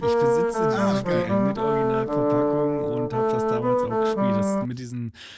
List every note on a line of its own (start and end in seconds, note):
0.01 0.53 A#3
0.53 0.76 A3
0.76 1.02 G3
1.03 1.27 F3
1.27 1.53 G3
1.55 2.06 A3
2.06 3.09 D3
3.11 3.60 A3
3.60 3.86 B3
3.89 4.15 A3
4.15 4.65 G3